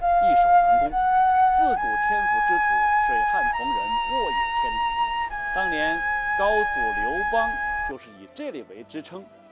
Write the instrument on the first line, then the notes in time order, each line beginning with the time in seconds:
flute
0.00 F5
0.89 F#5
1.76 G#5
3.52 A#5
5.29 G#5